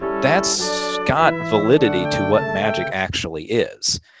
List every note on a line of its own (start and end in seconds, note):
0.00 0.57 G3
0.00 0.58 C#4
0.00 0.58 E4
0.00 0.60 A4
0.57 1.16 F#3
0.57 1.17 D4
0.57 1.15 A4
0.57 1.15 D5
1.15 1.79 E3
1.15 1.74 E4
1.15 1.45 B4
1.15 1.74 E5
1.49 1.77 C#5
1.74 2.36 D3
1.74 2.91 A3
1.74 2.36 D5
1.80 2.04 F#5
2.04 2.33 G5
2.33 2.92 C#3
2.33 2.92 E5
2.33 2.62 A5
2.62 2.91 G5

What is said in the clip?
that's got validity to what magic actually is.